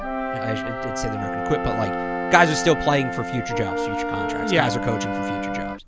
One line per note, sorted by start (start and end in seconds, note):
0.00 3.48 C4
0.00 0.60 C4
0.00 1.15 G4
0.00 1.13 E5
0.61 1.19 C3
1.13 3.48 A4
1.13 5.74 F5
1.20 3.49 F3
3.48 4.07 A#3
3.48 5.79 D4
3.48 4.62 A#4
4.10 4.62 A3
4.62 5.77 G3
4.62 5.78 B4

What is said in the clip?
You know, I should I'd say they're not going to quit, but like guys are still playing for future jobs, future contracts. Yeah. Guys are coaching for future jobs.